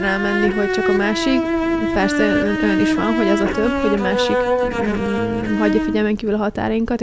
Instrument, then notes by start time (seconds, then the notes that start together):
cello
0.00 F4
0.51 F#4
1.00 E4
1.99 D4
2.46 D#4
2.95 E4
3.52 C#4
3.98 B3
4.72 A#3
4.85 G#3
4.95 A#3
5.46 D#4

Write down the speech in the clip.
rámenni, hogy csak a másik, persze olyan is van, hogy az a több, hogy a másik mm, hagyja figyelmen kívül a határainkat,